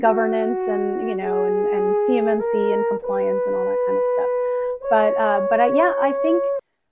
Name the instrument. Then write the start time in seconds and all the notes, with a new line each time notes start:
horn
0.03 F#4
1.21 G#4
2.39 A#4
3.03 B4
4.81 C#5